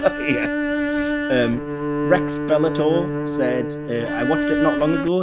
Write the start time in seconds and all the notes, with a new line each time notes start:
0.00 D4
1.54 D3
4.06 D4
4.82 C#4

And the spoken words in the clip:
yeah. Um, Rex Bellator said, uh, I watched it not long ago.